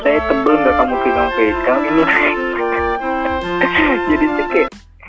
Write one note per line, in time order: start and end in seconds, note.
0.00 0.42 A3
0.00 0.86 A4
0.00 0.46 C#5
0.00 0.45 E5
0.46 0.89 D4
0.46 0.87 D5
0.46 0.88 F5
0.87 1.32 E4
0.87 1.31 G4
0.87 1.71 C5
0.87 1.29 G5
1.29 1.52 F4
1.29 1.70 F4
1.29 2.56 A5
1.52 1.73 E4
1.70 1.93 D4
1.70 2.12 E4
1.70 2.12 E5
1.93 2.14 C#4
2.12 2.35 D4
2.12 2.96 F4
2.12 2.55 A4
2.35 2.56 C4
2.56 2.98 A#3
2.56 2.99 D5
2.56 3.41 G5
2.99 3.42 C4
2.99 3.40 E4
2.99 4.26 C5
3.40 3.83 F3
3.40 4.66 F4
3.40 4.68 A5
3.83 4.04 F4
4.04 4.25 E4
4.25 4.46 D4
4.25 4.47 F5
4.49 4.68 C4
4.49 4.68 E5